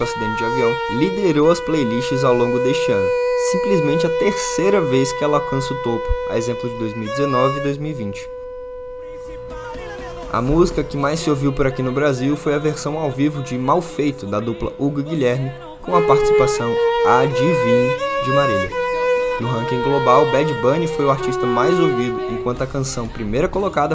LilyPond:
\new Staff \with { instrumentName = "violin" } { \time 4/4 \tempo 4 = 85 ais'2 b'2~ | b'1~ | b'2 cis''4 b'4~ | b'1~ |
b'1~ | b'2~ b'8 gis'4 ais'8~ | ais'8 b'4 cis''4 b'4 ais'8~ | ais'2 fis'2 | }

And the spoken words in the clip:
acidente de avião, liderou as playlists ao longo deste ano simplesmente a terceira vez que ela alcança o topo, a exemplo de 2019 e 2020. A música que mais se ouviu por aqui no Brasil foi a versão ao vivo de Mal Feito, da dupla Hugo Guilherme, com a participação Adivinho de Marília. No ranking global, Bad Bunny foi o artista mais ouvido, enquanto a canção primeira colocada